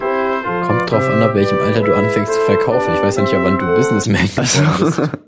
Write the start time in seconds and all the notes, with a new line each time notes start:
0.00 C4 E4 G4 C5
0.43 F3 F4 A4
0.67 B4 D5
0.90 C3 G4 C5 E5
1.35 G3 B4 D5
1.79 G#3 E4 E5
2.25 A3 A4 C5
2.69 B3 D4 G4 D5
3.14 C4 E5
3.60 A3 A4 F#5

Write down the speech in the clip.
Kommt drauf an, ab welchem Alter du anfängst zu verkaufen. Ich weiß ja nicht, ab wann du Businessman Also- bist.